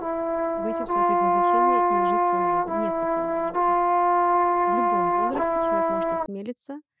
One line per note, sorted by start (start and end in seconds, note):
0.00 0.88 E4
0.88 2.66 F4
2.66 3.54 E4
3.54 5.33 F4
5.37 6.26 E4